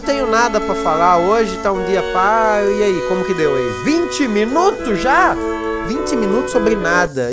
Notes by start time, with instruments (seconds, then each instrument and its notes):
0.00 bassoon A3, viola C#4, clarinet A4, oboe E5
1.72 bassoon A#3, viola F#4, clarinet C#5, oboe F#5
2.30 bassoon B3, clarinet B4, oboe D#5
4.48 bassoon A3
4.77 bassoon G#3, viola E4, oboe E5
5.33 bassoon A3, clarinet A4, oboe C#5
5.92 bassoon D3, viola F#4, oboe B4
6.48 bassoon E3, viola E4, clarinet G#4
6.79 viola D4